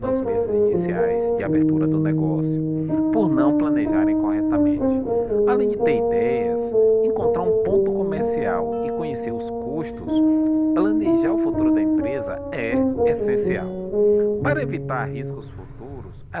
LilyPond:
\new Staff \with { instrumentName = "tuba" } { \time 4/4 \tempo 4 = 125 c'8 ais8 gis8 f8 ais4 dis4~ | dis2 dis'4 d'4 | dis'4. d'8 c'8 ais8 gis4 | ais2 a4 ais8 a8 |
g4 ais2.~ | ais4 dis'2 e'4 | dis'4 cis'4. c'8 ais8 gis8 | fis4 gis4 cis2 | }